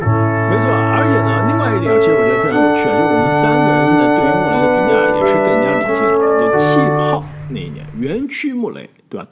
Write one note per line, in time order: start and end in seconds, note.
0.00 1.85 A2
0.00 2.50 C#4
0.00 1.84 E4
0.00 1.83 A4
1.85 2.51 A3
1.85 4.51 A4
1.85 2.51 E5
2.50 5.84 D4
2.50 3.18 D4
2.50 5.18 F#5
3.18 3.84 D3
3.84 4.17 D4
4.20 4.51 C#4
4.51 4.85 B3
4.51 5.84 B4
4.85 5.18 A3
5.19 5.86 G3
5.19 6.20 E5
5.86 6.52 A3
5.86 6.52 C#4
5.86 7.22 A4
6.20 7.20 D5
6.52 7.19 D3
6.52 7.19 F#4